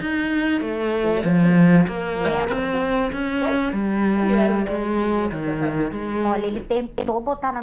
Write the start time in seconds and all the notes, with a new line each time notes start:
0.00 D#4
0.61 A3
1.24 F3
1.87 A#3
2.48 C4
3.12 C#4
3.72 G3
4.68 G#3
5.31 D#3
5.91 G#3